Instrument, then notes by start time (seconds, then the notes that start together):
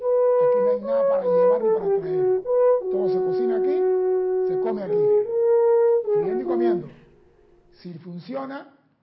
horn
0.00 B4
0.81 C#5
1.22 B4
1.60 A4
1.81 G4
2.02 F#4
2.45 B4
2.80 F#4
4.85 G#4
5.25 A#4
6.04 G#4
6.23 F#4
6.44 F4